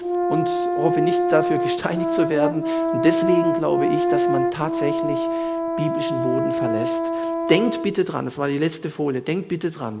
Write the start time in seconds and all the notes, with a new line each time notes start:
0.00 F4
1.87 E4
2.31 D4
2.52 E4
3.63 F4
4.57 E4